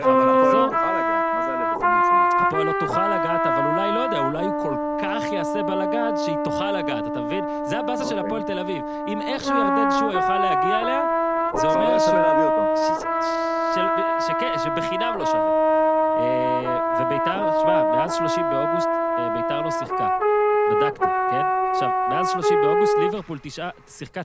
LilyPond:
\new Staff \with { instrumentName = "trombone" } { \time 4/4 \tempo 4 = 83 c'4 e'4. f'4 g'8 | e'2 d'2~ | d'1~ | d'4 cis'4 fis'4 e'4 |
dis'2 e'2~ | e'4 dis'2 e'4 | dis'4 e'2~ e'8 fis'8 | gis'4 fis'2 gis'4 | }